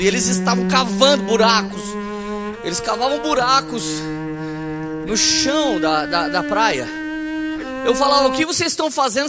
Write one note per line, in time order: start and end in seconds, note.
0.00 0.85 F#3
0.85 1.69 G3
1.69 2.54 G#3
2.54 3.38 A#3
3.39 5.08 D#3
5.09 5.91 D#4
5.91 6.75 D4
6.75 7.59 D#4
7.62 8.44 C4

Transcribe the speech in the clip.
E eles estavam cavando buracos. Eles cavavam buracos no chão da, da, da praia. Eu falava: O que vocês estão fazendo?